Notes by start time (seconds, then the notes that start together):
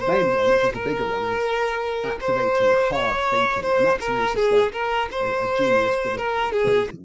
0.00 C5
0.74 A#4
2.20 C5
2.92 C#5
3.62 C5
4.00 A#4
4.35 G#4
4.72 A#4
5.11 C5
6.17 A#4
6.52 G#4